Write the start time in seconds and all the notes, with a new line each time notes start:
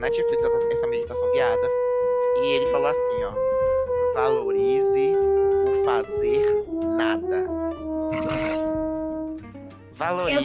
0.00 A#4
1.10 B4
3.32 C5
3.87 B4
4.14 A4
4.40 G4
6.07 G#4
6.67 E4
7.21 F#4
7.47 E4
7.75 D#4